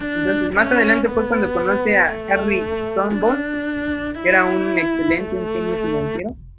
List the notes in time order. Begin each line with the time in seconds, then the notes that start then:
0.00 D4
0.55 C#4
1.05 B3
2.06 A3
3.13 D4
4.14 E4
5.17 A3